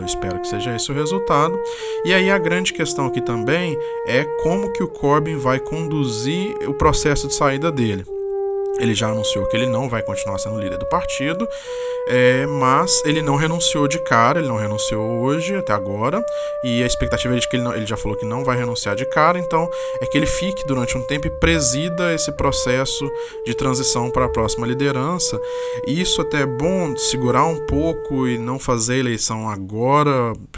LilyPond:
\new Staff \with { instrumentName = "horn" } { \time 4/4 \tempo 4 = 67 f'4 ais'4 a'4 f'4 | ais'4. gis'2~ gis'8~ | gis'4 g'4 c''4 cis''4~ | cis''4 b'2 c''4~ |
c''2 d''2 | b'4 c''2. | d''4 c''8 ais'8 a'2 | b'4 a'2. | }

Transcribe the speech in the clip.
Eu espero que seja esse o resultado. E aí a grande questão aqui também é como que o Corbyn vai conduzir o processo de saída dele. Ele já anunciou que ele não vai continuar sendo líder do partido, é, mas ele não renunciou de cara, ele não renunciou hoje, até agora, e a expectativa é de que ele, não, ele já falou que não vai renunciar de cara, então é que ele fique durante um tempo e presida esse processo de transição para a próxima liderança. Isso até é bom segurar um pouco e não fazer eleição agora,